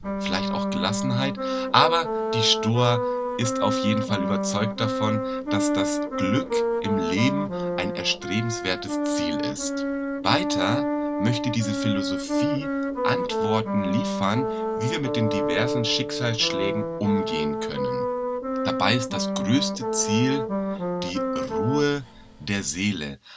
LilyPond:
\new Staff \with { instrumentName = "bassoon" } { \time 4/4 \tempo 4 = 88 g2 c'8 b8 a4 | b4 c'4 g4 c'4 | d'4 c'8 ais8 a8 g8 f4 | f'4 d'4 cis'4 d'4~ |
d'4 cis'4 d'8 cis'8 b8 a8 | g4 a4 d2 | e4 a4 b4 c'4 | g4 a4 g8 f8 c'8 a8 | }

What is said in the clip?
vielleicht auch Gelassenheit, aber die Stoa ist auf jeden Fall überzeugt davon, dass das Glück im Leben ein erstrebenswertes Ziel ist. Weiter möchte diese Philosophie Antworten liefern, wie wir mit den diversen Schicksalsschlägen umgehen können. Dabei ist das größte Ziel die Ruhe der Seele,